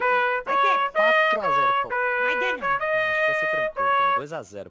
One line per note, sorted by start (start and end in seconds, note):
0.00 0.45 B4
0.46 0.93 C#5
0.94 1.41 D#5
1.42 1.89 C#5
1.90 2.60 B4
2.61 2.79 C#5
2.79 3.73 D#5
3.76 4.21 C#5